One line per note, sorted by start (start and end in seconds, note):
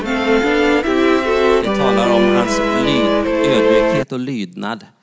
0.00 0.40 A3
0.00 0.42 C4
0.00 0.84 A4
0.00 0.83 F5
0.42 0.84 B3
0.42 0.82 D4
0.83 1.65 C4
0.83 1.23 E4
0.83 1.25 G4
0.83 1.62 E5
1.24 1.64 F#4
1.24 1.63 A4
1.63 2.45 G3
1.63 2.03 G4
1.63 3.23 B4
1.63 2.43 D5
2.03 2.43 F4
2.45 3.25 G#3
2.45 4.03 E4
2.45 2.83 E5
2.83 3.23 D5
3.23 4.03 A3
3.23 4.03 A4
3.23 4.03 C5